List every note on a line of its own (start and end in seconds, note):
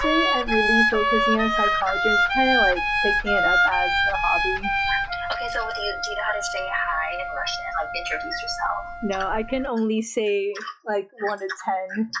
0.00 0.45 C#5
0.47 0.92 G#5
0.92 1.37 C#5
1.37 1.84 D#5
1.85 2.29 F5
2.29 2.75 G5
2.75 3.22 G#5
3.26 3.71 F5
3.71 4.13 G5
4.13 4.59 G#5
4.63 5.08 G5
5.08 9.69 F5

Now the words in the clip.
say I'm really focusing on psychology. I'm just kind of like picking it up as a hobby. okay so do you, do you know how to say hi in russian like introduce yourself No, I can only say like one to ten.